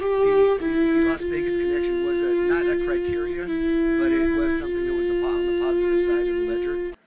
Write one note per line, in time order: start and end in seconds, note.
0.00 0.58 G4
0.60 1.18 E4
1.19 3.47 F4
3.47 4.62 E4
4.62 6.93 F4